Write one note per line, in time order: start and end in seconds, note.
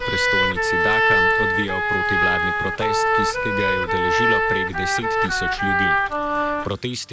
0.00 0.54 B4
0.55 1.66 A4
1.67 2.78 G#4
2.79 3.33 A4
3.33 3.87 B4
3.87 4.70 A4
4.73 5.01 G4
5.02 5.28 A4
5.28 5.56 F#4
5.58 6.09 G4
6.09 6.65 D4